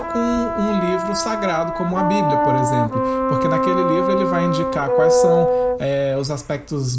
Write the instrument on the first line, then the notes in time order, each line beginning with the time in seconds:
trombone
0.00 E4
1.95 D4
2.89 C4
4.82 B3